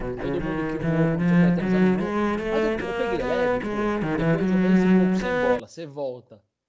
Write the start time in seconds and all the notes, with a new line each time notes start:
0.00 B2
0.22 C#3
0.39 D#3
0.82 E3
1.18 F3
1.61 F#3
1.99 G#3
2.38 A3
2.80 A#3
3.20 B3
3.62 G#3
4.02 D#3
4.19 E3
4.39 F#3
5.21 B3